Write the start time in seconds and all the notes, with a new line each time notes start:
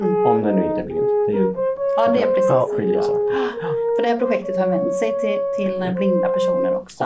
0.00 G#4
0.42 D#4
0.89 G#4
1.32 A#4
1.54 C5
1.76 C#5
2.20 C5
2.63 G#4
3.53 A#4
4.19 C5
4.41 C#5
5.94 C5